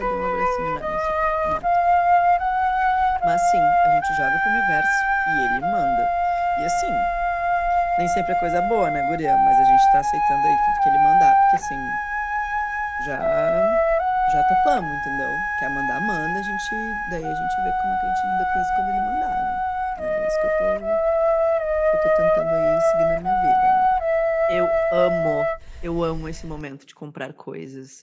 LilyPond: \new Staff \with { instrumentName = "flute" } { \time 4/4 \tempo 4 = 75 b'4 dis''4 f''4 fis''4 | f''4 g''2 f''4~ | f''2.~ f''8 g''8~ | g''8 gis''4 g''4 gis''4.~ |
gis''8 e''4 fis''4 gis''4.~ | gis''4. fis''2~ fis''8~ | fis''4 dis''4 e''4 dis''4 | e''4 fis''4 e''2 | }